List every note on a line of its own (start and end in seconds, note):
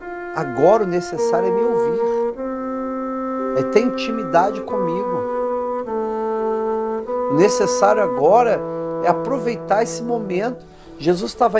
0.00 1.16 F4
1.16 2.33 A#3
2.35 4.66 C4
4.66 5.84 B3
5.84 7.02 A3
7.04 8.22 B3
8.22 10.58 E3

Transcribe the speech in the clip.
Agora o necessário é me ouvir. É ter intimidade comigo. O necessário agora é aproveitar esse momento. Jesus estava